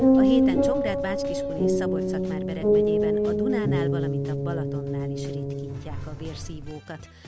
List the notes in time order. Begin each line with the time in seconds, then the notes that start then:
0.00 C4
0.55 C#4
1.58 F#3
2.61 G#3
3.64 C#3